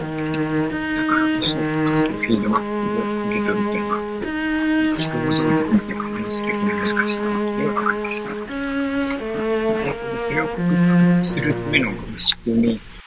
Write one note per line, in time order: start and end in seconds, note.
0.00 0.71 D#3
0.71 1.41 D#4
1.46 2.10 D#3
2.10 4.22 G#3
4.24 4.95 D#4
4.97 5.65 D#3
5.65 8.48 G#3
8.48 9.19 C#4
9.19 9.86 A3
9.86 10.56 A#3
10.57 11.27 F3
11.28 11.99 A#2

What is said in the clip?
だからこそ、フィードバックを受け取るっていうのは、構造的にというか、本質的に難しいっていうのが分かりました。で、それを克服するための仕組み